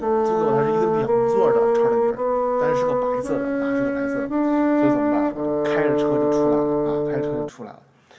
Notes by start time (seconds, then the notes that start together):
0.00 A3
1.06 A#3
2.15 B3
3.22 C#4
4.29 D4
5.33 D3